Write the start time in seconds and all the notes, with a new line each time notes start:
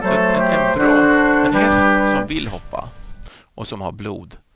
0.00 F#3 A3 A4 C5
0.39 G4
0.76 D3 D4 F#4
1.51 G3 G4 B4